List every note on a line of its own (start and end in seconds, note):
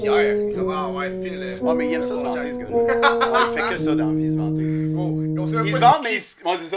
0.00 0.54 G#3
0.55 1.60 F#3
1.60 2.67 B3
2.71 3.75 A#3
3.75 5.90 D#3